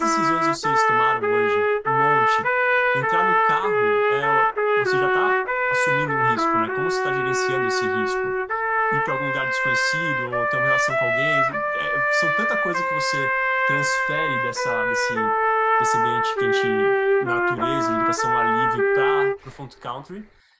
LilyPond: \new Staff \with { instrumentName = "trumpet" } { \time 4/4 \tempo 4 = 99 e'4 a'4 gis'4 a'4 | b'4 a'4 gis'4 a'8 gis'8 | fis'4 b'4 a'8 e'8 fis'4~ | fis'2 a'4 c''4~ |
c''4 d''4 e''4 d''4~ | d''4 c''2. | b'4 a'2 g'4~ | g'8 f'8 e'4 a'4 g'4 | }